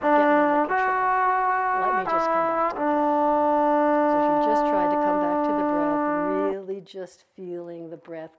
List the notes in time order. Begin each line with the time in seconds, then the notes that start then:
0.02 D4
0.68 F#4
2.06 E4
2.75 D4